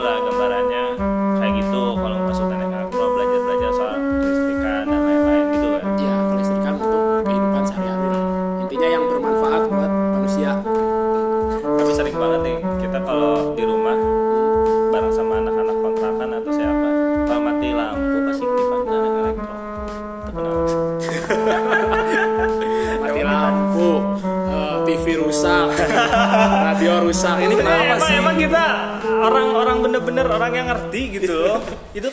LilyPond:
\new Staff \with { instrumentName = "bassoon" } { \time 4/4 \tempo 4 = 62 b4 g4 fis4 b4 | cis'4 d'4 g4 a8 g8 | fis4 b8 a8 g4 a4 | d8 e8 fis8 d8 a2~ |
a4 d'4. cis'8 b8 a8 | gis4 e4 a2 | g4 fis8 e8 d4 g4 | fis8 e8 fis8 gis8 a4 e4 | }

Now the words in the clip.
lah gambarannya kayak gitu kalau masuk teknik elektro belajar-belajar soal kelistrikan dan lain-lain gitu kan. Ya kelistrikan untuk kehidupan sehari-hari lah. Intinya yang bermanfaat buat manusia gitu. Tapi sering banget nih kita kalau di rumah Hmm. bareng sama anak-anak kontrakan atau siapa, kalau mati lampu pasti yang dipanggil anak elektro. Itu kenapa? tuh? Mati lampu, eh, TV rusak, radio rusak. Ini kenapa emang, sih? Emang kita orang-orang bener-bener orang yang ngerti gitu loh. Itu